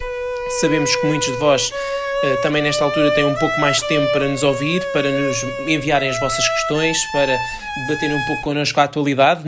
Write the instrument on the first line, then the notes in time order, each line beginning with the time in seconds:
violin
0.00 B4
1.70 C#5
2.52 D5
3.36 E5
3.81 D5
4.21 C#5
5.93 E5
6.74 A5
7.60 G#5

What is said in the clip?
sabemos que muitos de vós também nesta altura têm um pouco mais de tempo para nos ouvir, para nos enviarem as vossas questões, para debaterem um pouco connosco a atualidade.